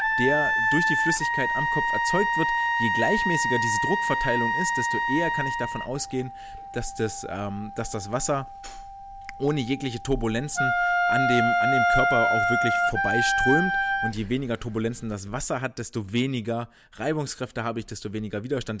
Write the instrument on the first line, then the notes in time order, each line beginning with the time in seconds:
clarinet
0.00 A5
1.18 A#5
5.87 G5
10.55 F5
12.94 G5